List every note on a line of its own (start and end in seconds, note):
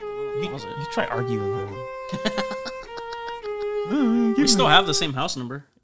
0.00 0.57 G#4
0.58 1.12 A#4
1.12 1.68 G4
1.71 2.84 C5
2.87 3.42 A#4
3.42 3.97 G#4
3.97 5.08 G4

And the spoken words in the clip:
I don't You, you try arguing with mom. Mm, we still have the same house number.